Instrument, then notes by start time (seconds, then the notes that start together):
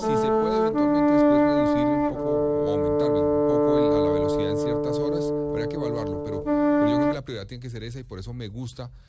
bassoon
0.00 A3
0.71 D4
2.13 D3
6.44 D4